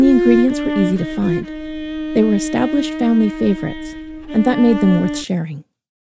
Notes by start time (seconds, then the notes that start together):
0.00 F4
0.48 D4
0.96 D#4
1.22 F4
1.43 D#4
4.28 D4